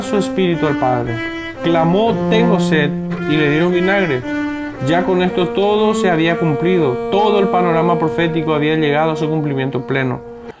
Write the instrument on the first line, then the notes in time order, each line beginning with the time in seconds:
double bass
0.00 C4
0.52 D4
1.06 E4
1.55 C4
2.10 F3
3.17 F4
3.70 E4
4.22 D4
4.75 C4
5.26 A#3
5.77 A3
6.28 A#3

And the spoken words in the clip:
su espíritu al Padre. Clamó, tengo sed, y le dieron vinagre. Ya con esto todo se había cumplido, todo el panorama profético había llegado a su cumplimiento pleno.